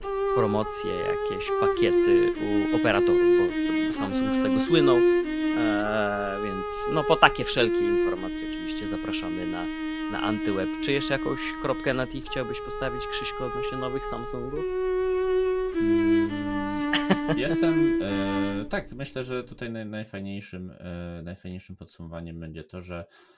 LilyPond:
\new Staff \with { instrumentName = "viola" } { \time 4/4 \tempo 4 = 103 g'4 gis'4. g'8 f'4 | dis'4 f'4 dis'8. cis'16 c'4 | f'4 dis'4 gis'2~ | gis'4 f'4 dis'2~ |
dis'1~ | dis'4 gis'2.~ | gis'4 fis'2 e'4 | d'2 e'4 d'4 | }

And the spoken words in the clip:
promocje, jakieś pakiety u operatorów, bo Samsung z tego słynął, e, więc no po takie wszelkie informacje oczywiście zapraszamy na na antyweb. Czy jeszcze jakąś kropkę na T chciałbyś postawić, Krzyśko, odnośnie nowych Samsungów? Mm, jestem, e, tak, myślę, że tutaj naj, najfajniejszym, e, najfajniejszym podsumowaniem będzie to, że